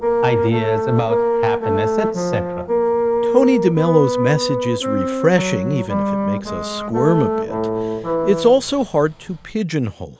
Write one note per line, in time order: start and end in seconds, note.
0.00 0.50 A#3
0.50 1.04 A3
1.07 1.59 A#3
1.59 2.13 A3
2.13 2.67 F3
2.67 3.73 A#3
3.73 4.80 B3
4.80 5.33 C4
5.35 5.87 F#3
5.87 6.41 G3
6.44 6.92 G#3
6.92 7.45 A3
7.48 8.02 A2
8.03 8.56 E3